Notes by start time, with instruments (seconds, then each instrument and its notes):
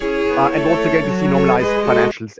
0.00 cello C#4, viola E4, violin G#4 C#5
0.28 cello B3
0.51 cello A3, violin A4
1.04 cello F#3, viola F#4
1.33 viola A4, violin C#5
1.58 cello G#3, viola G#4, violin B4 D#5
1.85 viola F#4, violin A4